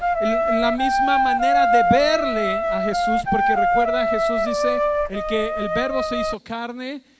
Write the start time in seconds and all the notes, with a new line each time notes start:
0.00 F5
0.14 E5
0.77 G5
1.39 F5
1.98 E5
2.91 F5
3.25 G5
3.55 F5
3.85 E5
4.45 D5
5.11 D#5